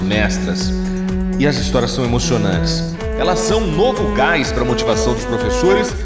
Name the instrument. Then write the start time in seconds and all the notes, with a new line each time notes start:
cello
0.00 F#3
2.21 E3
2.97 A3
3.67 G#3
4.45 A3
5.21 B3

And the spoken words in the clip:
mestras. E as histórias são emocionantes. Elas são um novo gás para a motivação dos professores